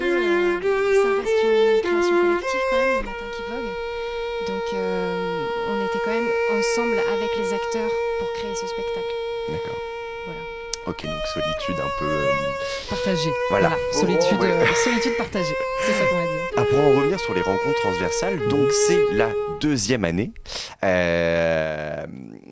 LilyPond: \new Staff \with { instrumentName = "violin" } { \time 4/4 \tempo 4 = 98 f'4 g'4 a'4 f'4 | c''4 ais'2.~ | ais'1~ | ais'1~ |
ais'2 dis''4 cis''4~ | cis''4 b'2 ais'4~ | ais'4 c''2 gis'4 | ais'2 gis'2 | }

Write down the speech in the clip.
euh, ça reste une création collective quand même, Nos Matins qui voguent. Donc euh, on était quand même ensemble avec les acteurs pour créer ce spectacle. D'accord. Voilà. Ok, donc solitude un peu. euh, Partagé. Voilà. Solitude, Oh, ouais. euh, solitude partagée. C'est ça qu'on va dire. Ah, pour en revenir sur les rencontres transversales, Mhm. donc c'est la deuxième année. Euh,